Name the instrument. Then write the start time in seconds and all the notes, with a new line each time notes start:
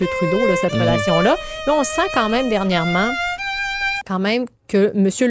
violin
0.01 C5
0.68 D5
1.33 D#5
2.70 F5
3.38 G5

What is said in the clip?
Trudeau, là, cette mhm. relation-là. Mais on sent quand même dernièrement, quand même, que M.